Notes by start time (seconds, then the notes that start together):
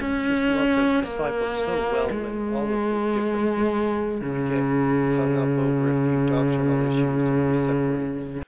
0.00 C#4
1.03 A#3
2.11 G#3
4.21 C#3